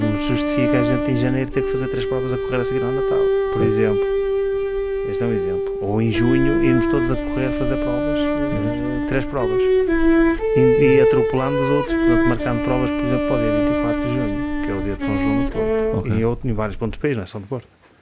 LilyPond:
\new Staff \with { instrumentName = "viola" } { \time 4/4 \tempo 4 = 120 d'2. g'4~ | g'1~ | g'1~ | g'16 e'2 d'4.~ d'16~ |
d'2~ d'8. fis'4 e'16~ | e'8. a'2 b'4 e'16~ | e'8. d'2.~ d'16~ | d'2 cis'4 a4 | }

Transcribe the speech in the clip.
Não justifica a gente em janeiro ter que fazer 3 provas a correr a seguir ao Natal. Por certo. exemplo. Este é um exemplo. Ou em junho irmos todos a correr fazer provas, uh, uhum. 3 provas. E, e, atropelando os outros, portanto, marcando provas, por exemplo, para o dia 24 de junho, que é o dia de São João no Porto. Okay. E outro, em vários pontos do país, não é só no Porto.